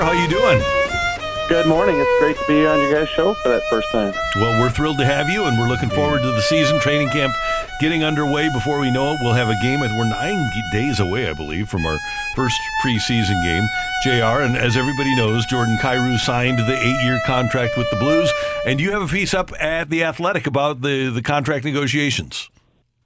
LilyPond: \new Staff \with { instrumentName = "violin" } { \time 4/4 \tempo 4 = 102 ais'8 c''8 cis''8 f''8 dis''4 b'4 | cis''4 dis''2 e''4 | fis''2 d''2 | e''4 fis''2.~ |
fis''1 | gis''4 a''4 fis''2~ | fis''4 a''4 fis''2 | e''2 d''2 | }